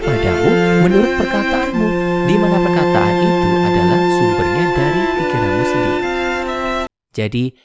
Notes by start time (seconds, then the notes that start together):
0.00 A3 F4 A4 F5
0.46 F3
0.89 C4 C5 G5
1.32 E4
1.72 F3 F4 A5
4.31 F4
4.73 E4
5.16 D4 B4
6.01 C4 F5
6.47 E5